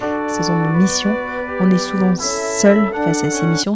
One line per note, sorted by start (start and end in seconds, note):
0.00 0.70 D4
0.00 1.46 F#4
0.00 0.73 A4
0.00 2.20 D5
0.73 2.21 B3
0.73 2.19 B4
1.47 2.18 G4
2.18 2.93 C#4
2.18 2.91 E4
2.18 3.64 A4
2.18 2.92 E5
2.92 3.29 D4
2.92 3.64 D4
2.92 3.64 F#5
3.29 3.64 C#4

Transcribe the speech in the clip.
ce sont nos missions on est souvent seul face à ces missions.